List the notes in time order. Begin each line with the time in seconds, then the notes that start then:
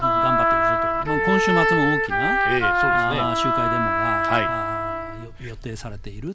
0.00 E4
1.05 A4
2.09 G4
2.60 F4
3.17 E4